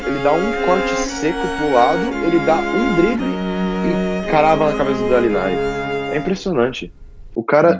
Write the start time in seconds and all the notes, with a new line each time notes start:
0.00 C#4 G#4 F5
0.55 C4
1.08 A#3 A#4 F#5
2.11 G#3 F4 F5
3.18 F#3 A#4 D#5
4.22 G#3 C4 G#4
5.27 C#3 G#3 F5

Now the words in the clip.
Ele dá um corte seco pro lado, ele dá um drible carava na cabeça do Galinari. É impressionante. O cara uhum.